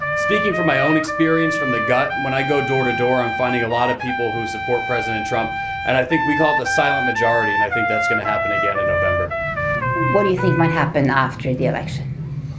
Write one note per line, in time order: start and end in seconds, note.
0.00 0.51 D5
0.51 1.04 D#5
1.07 2.09 D5
2.09 3.68 G5
3.69 3.96 A#5
3.98 4.08 G#5
4.08 6.07 G5
6.09 6.62 A5
6.64 7.14 G5
7.14 7.67 A5
7.70 8.23 F5
8.23 8.74 E5
8.74 9.27 D5
9.30 9.55 E5
9.55 9.80 D5
9.80 10.33 C5
10.37 10.90 B4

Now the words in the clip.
speaking from my own experience from the gut, when I go door to door, I'm finding a lot of people who support President Trump. And I think we call it the silent majority, and I think that's going to happen again in November. What do you think might happen after the election?